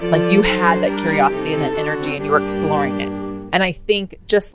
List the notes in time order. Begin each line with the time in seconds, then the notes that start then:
0.00 F3 F4 A4 D5
0.42 F#3 D#4 C5
0.64 D4
0.85 G3 G4 A#4
1.28 C3 D#4 A4
1.73 D3 D4 F#4
1.98 C4
2.16 G2 A#3 D4 G4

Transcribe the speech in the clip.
like you had that curiosity and that energy, and you were exploring it. And I think just